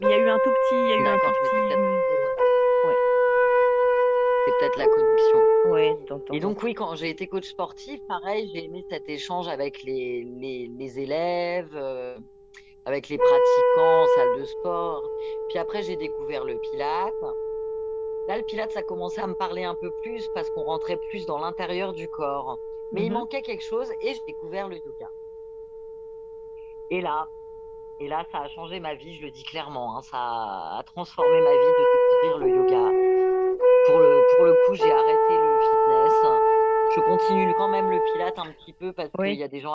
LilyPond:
\new Staff \with { instrumentName = "horn" } { \time 4/4 \tempo 4 = 50 c''2 b'2 | a'4 g'2.~ | g'2. b'4 | a'1~ |
a'1~ | a'1~ | a'2 b'4 fis'4 | b'4 a'2. | }